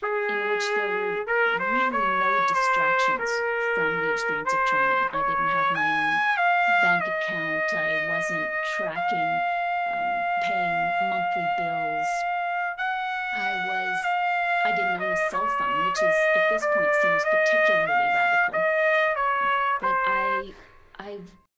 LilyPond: \new Staff \with { instrumentName = "trumpet" } { \time 4/4 \tempo 4 = 94 gis'2 ais'8 c''8 cis''4 | c''4 ais'2 c''4 | cis''4 gis''4 f''4 dis''4~ | dis''2 f''2~ |
f''1 | fis''2 f''4. dis''8 | cis''4 dis''4 d''4 dis''4 | f''4 dis''4 cis''4 c''4 | }